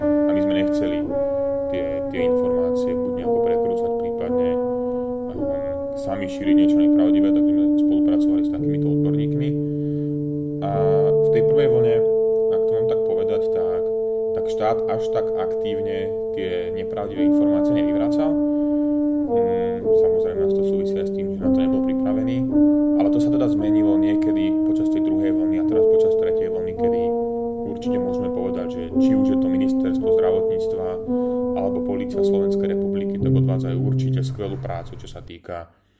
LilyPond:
\new Staff \with { instrumentName = "tuba" } { \time 4/4 \tempo 4 = 56 d'4 cis'4 b4 ais4 | b4 cis'4 d'2 | d2 a2~ | a1 |
d'2 ais8 a8 g4 | c'4 d'4 dis'2 | a4 ais4 b4 c'4 | a4 b4 g4 c4 | }